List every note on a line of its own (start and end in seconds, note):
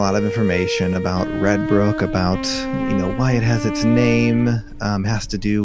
0.00 1.14 A#4
1.14 2.30 D#4
2.30 3.44 C4
3.44 4.59 D4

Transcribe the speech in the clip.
lot of information about Redbrook, about you know why it has its name. Um, has to do